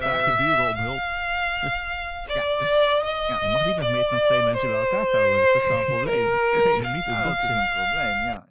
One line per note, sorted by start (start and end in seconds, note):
0.01 0.74 E5
0.74 2.26 F5
2.28 3.03 D5
3.03 3.79 D#5
3.81 4.53 D5
4.53 6.05 C5
6.05 6.81 A#4
6.83 8.35 F5